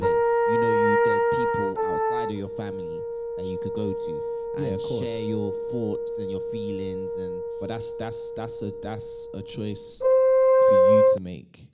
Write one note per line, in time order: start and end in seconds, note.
0.01 1.76 A#4
1.76 2.35 A4
2.35 9.99 A#4
10.00 11.18 C5